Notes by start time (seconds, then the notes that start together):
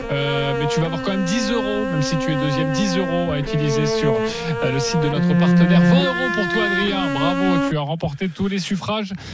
0.00 A#3
0.85 C4
3.45 A3
4.31 A#3
5.15 F3
6.02 F4
6.88 C#4